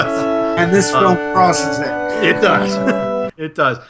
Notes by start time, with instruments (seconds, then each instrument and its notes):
0.00 double bass C#4, horn E4 A4, clarinet E5
0.62 double bass D4, horn D4, clarinet F#5
1.53 double bass C#4
1.80 double bass B3, horn B4
2.14 double bass A3
2.40 double bass G3
2.69 horn C#4, clarinet E5
3.02 horn B3